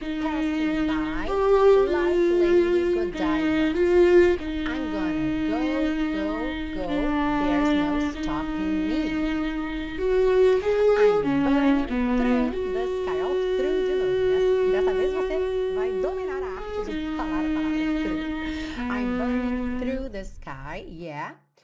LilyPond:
\new Staff \with { instrumentName = "viola" } { \time 4/4 \tempo 4 = 96 dis'2 g'4 f'4~ | f'4 dis'4 f'4 dis'4~ | dis'2. d'4~ | d'4 dis'2. |
fis'4 gis'4 cis'4 b4 | fis'1~ | fis'2~ fis'8 gis'8 dis'4~ | dis'2 b2 | }